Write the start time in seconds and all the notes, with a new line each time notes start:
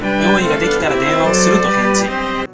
0.00 G3 D4 B4 G5
0.38 A3 C4 F5
0.44 A4
0.60 B3 D4
0.83 C4 E4 G4 E5
1.06 C5
1.23 F#3 A4 D5
1.64 G3 G4 B4
2.04 C4 C5 D#5